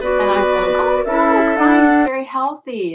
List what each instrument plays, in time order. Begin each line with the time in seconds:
0.00 bassoon B3, clarinet F#4, oboe B4, flute D5
1.05 bassoon C#4, clarinet E4, oboe A4, flute E5
1.56 clarinet D4, bassoon D4, flute F#5